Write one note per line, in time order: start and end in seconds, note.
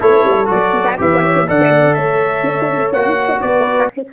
0.00 0.24 A3
0.00 0.45 E4
0.00 0.97 A4
0.00 0.50 C#5
0.24 0.48 G3
0.45 0.98 F#3
0.45 0.94 F#4
0.45 0.99 D5
0.97 1.48 E3
0.97 1.46 G4
0.97 1.22 B4
0.97 1.49 E5
1.22 1.46 C#5
1.47 1.96 D3
1.47 2.93 A4
1.47 1.96 D5
1.47 1.94 F#5
1.94 2.92 A3
1.94 3.42 C#5
1.94 2.91 E5
2.92 3.41 A#3
2.92 3.89 F#4
2.92 3.41 F#5
3.41 3.89 B3
3.41 3.89 B4
3.41 3.89 D5